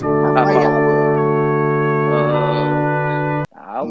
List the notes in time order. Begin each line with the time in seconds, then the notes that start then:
0.00 D3 A3 F#4 D5
1.16 C#5
2.30 D4 B4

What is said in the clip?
how How far, far? y'all was? Um, I was.